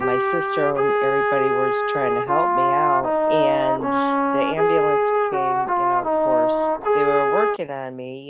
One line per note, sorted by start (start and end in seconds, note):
0.00 0.74 G4
0.76 2.27 G#4
2.27 3.03 F4
3.03 3.79 D#4
3.82 4.57 C#4
4.57 5.32 G#4
5.32 5.67 F#4
5.67 6.03 F4
6.03 6.79 D#4
6.84 7.56 G#4